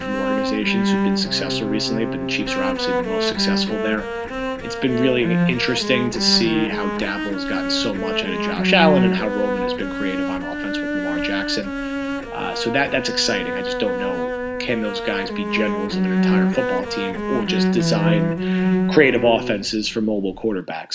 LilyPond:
\new Staff \with { instrumentName = "cello" } { \time 4/4 \tempo 4 = 98 c'4 g4 c2 | c'8 b8 a8 g8 a8 ais8 c'8 ais8 | a8 f8 ais8 gis8 g8 dis8 gis8 dis'8 | cis'4 a8 gis8 fis4 b4 |
cis'4 d'2 cis'4 | ais4 b2. | ais4 gis4 fis4 b8 ais8 | gis8 fis8 e4 fis4 b,4 | }